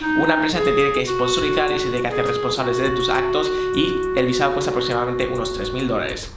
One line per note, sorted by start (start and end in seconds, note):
0.00 0.52 D#4
0.53 1.04 G#4
1.04 2.07 F#4
2.08 2.58 G#4
2.58 6.18 F#4